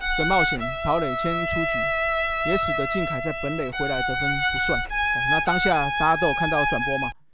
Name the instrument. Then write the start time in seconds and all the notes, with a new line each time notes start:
violin
0.00 F#5
0.59 E5
3.71 F#5
4.89 G#5
5.46 F#5
5.74 G#5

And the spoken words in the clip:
的冒险跑垒先出局，也使得靖凯在本垒回来得分不算哦。那当下大家都有看到转播嘛？